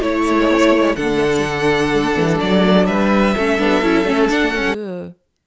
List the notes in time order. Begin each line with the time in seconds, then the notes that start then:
0.00 A3 E4 C#5
0.95 D3 D4 A4 F#5
2.16 E3
2.40 F#3 D5
2.86 G3 B4 E5
3.34 A3 C#4 A4
3.58 B3 D4
3.82 C#4 E4
4.04 A3 C#4
4.29 D4 F#5
4.54 C#4